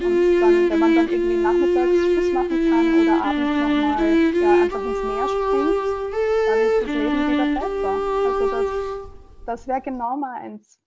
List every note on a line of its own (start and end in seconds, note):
0.00 0.71 F4
0.71 1.07 E4
1.08 2.49 F4
2.49 3.22 E4
3.23 3.95 D4
3.98 4.33 E4
4.33 4.69 F4
4.70 6.12 G4
6.12 6.84 A4
6.86 7.58 D4
7.60 9.05 G4